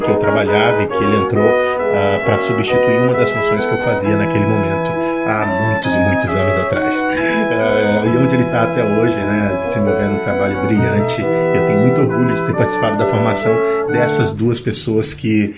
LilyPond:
<<
  \new Staff \with { instrumentName = "trumpet" } { \time 4/4 \tempo 4 = 134 gis'8 ais'8 b'4 cis''4 dis''4 | e''2 dis''4 e''4 | fis''4 gis''2. | a''4 gis''4 e''4 fis''4 |
gis''4 fis''4 gis''2~ | gis''2 fis''2~ | fis''8 e''2~ e''8 b'4 | d''4 e''2 fis''4 | }
  \new Staff \with { instrumentName = "horn" } { \time 4/4 dis'4 gis'4 fis'2 | gis'4 fis'2 gis'4 | a'8 b'2.~ b'8 | cis''4 dis''4 cis''4. b'8~ |
b'1~ | b'4 cis''4. a'8 b'4 | a'4 g'2. | a'4 b'4 a'2 | }
  \new Staff \with { instrumentName = "trombone" } { \time 4/4 b8 cis'8 dis'4 cis'4 b4~ | b4 cis'4 b4. e'8~ | e'8 dis'8 e'2.~ | e'4 dis'4 gis'4 fis'4 |
e'4. dis'8 e'2~ | e'2.~ e'8 cis'8 | dis'4 b2 e'4 | d'2 cis'4 a4 | }
  \new Staff \with { instrumentName = "tuba" } { \time 4/4 gis2 ais4 b4 | gis4 ais4 b4 gis4 | b4 e2 e'4 | cis'4 c'4 cis'4 dis'4 |
e'4 b4 e2 | e'8 dis'8 cis'8 b8 a8 fis8 b4 | b,4 e2. | fis4 g4 a4 d4 | }
>>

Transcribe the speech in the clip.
que eu trabalhava e que ele entrou uh, ah, para substituir uma das funções que eu fazia naquele momento há muitos e muitos anos atrás. Uh, e onde ele está até hoje, né, desenvolvendo um trabalho brilhante. Eu tenho muito orgulho de ter participado da formação dessas duas pessoas que,